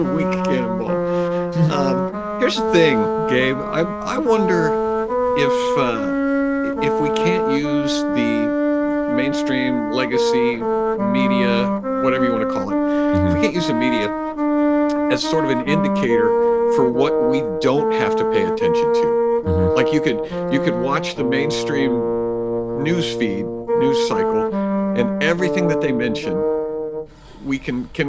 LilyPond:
\new Staff \with { instrumentName = "bassoon" } { \time 4/4 \tempo 4 = 71 fis4 f4 fis8 gis8 a4 | gis4 a4 b4 cis'4 | a4 d'2. | ais8 a8 g4 c'4 d'4 |
dis'4 d'4 dis'8 g8 ais4 | dis4 a4 ais4 dis4 | f4 ais,2. | ais8 a8 g4 d4 dis4 | }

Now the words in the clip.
weak cannonball. Mm-hmm. Um, here's the thing, Gabe. I I wonder if uh, if we can't use the mainstream legacy media, whatever you want to call it, mm-hmm. if we can't use the media as sort of an indicator for what we don't have to pay attention to. Mm-hmm. Like you could you could watch the mainstream news feed, news cycle, and everything that they mention we can can